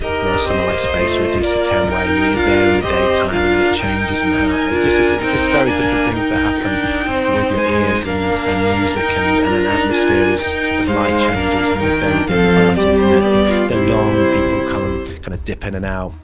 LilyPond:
<<
  \new Staff \with { instrumentName = "violin" } { \time 4/4 \tempo 4 = 127 dis''2. d''4 | g''4 f''4 dis''4 f''4 | g''4. gis''4. g''4 | gis''4 g''2. |
gis''4 f''2 g''4 | ais''4 gis''4 g''4 f''4~ | f''4 g''4 f''4 d''8 c''8 | d''4 c''2. | }
  \new Staff \with { instrumentName = "violin" } { \time 4/4 ais'4 c''2 ais'4~ | ais'2 c''4 ais'4~ | ais'1~ | ais'2. c''4~ |
c''4 ais'2.~ | ais'2. c''4 | ais'2 a'4 g'4~ | g'8 f'8 e'2. | }
  \new Staff \with { instrumentName = "viola" } { \time 4/4 g'2 f'2 | dis'4 f'4 g'4 f'4 | dis'2 f'4 dis'4 | d'4 dis'2.~ |
dis'4 d'2 dis'4 | f'8 dis'8 f'4 dis'2 | d'4 dis'8 d'8 c'2 | b4 g2. | }
  \new Staff \with { instrumentName = "cello" } { \time 4/4 dis'8 d'8 c'8 ais8 a4 ais4 | dis'4 d'4 c'4 d'4 | dis'2 d'4 c'4 | ais4 dis'4 d'4 c'4 |
gis4 ais2 dis'4 | d'2 dis'4 gis4 | ais4 dis4 f4 g4~ | g4 c2. | }
>>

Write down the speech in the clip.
you know, someone like Space or a DC10 where you're you're there in the daytime and then it changes and how it just there's very different things that happen with your ears and and music and and an atmosphere as as light changes. I mean, they're very different parties and they're they're long and people come and kind of dip in and out.